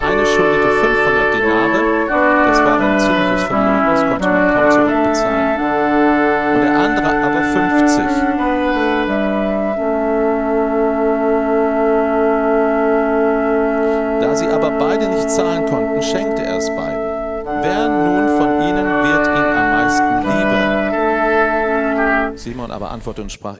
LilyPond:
<<
  \new Staff \with { instrumentName = "flute" } { \time 4/4 \tempo 4 = 86 d''2 cis''4 d''4 | e''2 d''4 e''4 | fis''1~ | fis''4 e''2.~ |
e''1~ | e''1~ | e''4 fis''2 d''4 | fis''4 e''2. | }
  \new Staff \with { instrumentName = "oboe" } { \time 4/4 a'2. fis'4 | b'4 e'4 fis'4 a'4~ | a'1 | b'2 a'2~ |
a'1~ | a'1~ | a'2. fis'4~ | fis'4 b'4 a'4. g'8 | }
  \new Staff \with { instrumentName = "clarinet" } { \time 4/4 fis'2 e'4 d'4~ | d'4 cis'4 d'4. cis'8 | d'1~ | d'2 cis'2~ |
cis'1~ | cis'1~ | cis'4 d'2.~ | d'2. cis'4 | }
  \new Staff \with { instrumentName = "bassoon" } { \time 4/4 d2 a4 b8 a8 | g8 fis8 g8 e8 fis8 d8 a4 | d2. d'8 cis'8 | b8 a8 g4 a2~ |
a1~ | a1~ | a4 d2.~ | d4 g4 a2 | }
>>